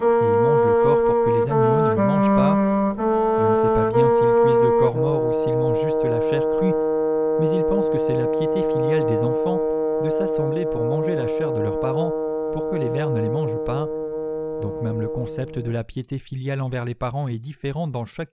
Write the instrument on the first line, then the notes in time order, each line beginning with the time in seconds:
bassoon
0.00 A#3
1.49 A3
1.95 G3
2.97 A3
3.92 A#3
4.93 D#3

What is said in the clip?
et mangent le corps pour que les animaux ne le mangent pas. Je ne sais pas bien s'ils cuisent le corps mort ou s'ils mangent juste la chair crue, mais ils pensent que c'est la piété filiale des enfants de s'assembler pour manger la chair de leurs parents pour que les vers ne les mangent pas. Donc même le concept de la piété filiale envers les parents est différent dans chaque